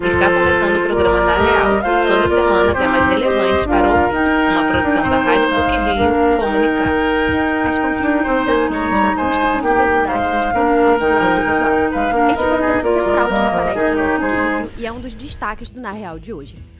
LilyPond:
<<
  \new Staff \with { instrumentName = "flute" } { \time 4/4 \tempo 4 = 131 c''2 d''4 dis''4 | f''8 dis''8 d''4 c''4 dis''4 | f''4 g''2. | f''2 g''2~ |
g''2~ g''8 gis''8 ais''4 | gis''4 g''4 f''2 | g''2 f''4 dis''4 | d''4 dis''4. cis''8 c''4 | }
  \new Staff \with { instrumentName = "oboe" } { \time 4/4 a'2 ais'2 | c''4 ais'4 g'4 c''4 | ais'2. c''4~ | c''4 ais'2.~ |
ais'2 c''4 cis''4 | c''4 g'4 c''4 ais'4~ | ais'2 b'8 ais'4 gis'8 | ais'2 gis'8 g'8 gis'4 | }
  \new Staff \with { instrumentName = "clarinet" } { \time 4/4 f'2. g'4 | f'2 dis'4 g'4 | f'4 dis'2.~ | dis'4 d'4 dis'2~ |
dis'1~ | dis'2. d'4 | dis'2~ dis'8 d'8 dis'4 | f'4 ais4 dis'2 | }
  \new Staff \with { instrumentName = "bassoon" } { \time 4/4 f2 ais4 a8 g8 | a4 ais4 c'2 | d'4 dis'4. d'8 c'8 ais8 | gis4 ais4 dis2 |
dis'4. d'8 c'8 ais8 gis8 g8 | gis4 ais4 gis4 ais4 | dis8 f8 dis4 gis8 ais8 b4 | ais8 gis8 g8 f8 dis4 gis4 | }
>>